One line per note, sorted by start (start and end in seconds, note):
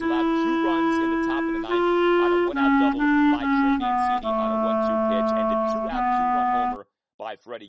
0.00 1.66 E4
1.67 2.51 F4
2.51 2.93 C#4
2.95 3.38 D4
3.38 3.78 C#4
3.78 4.21 B3
4.22 5.91 A3
5.91 6.76 B3